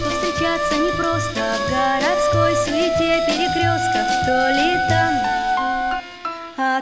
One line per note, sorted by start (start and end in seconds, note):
0.00 1.33 D5
1.34 2.00 C#5
2.00 2.66 D5
2.69 3.34 E5
3.34 6.00 F#5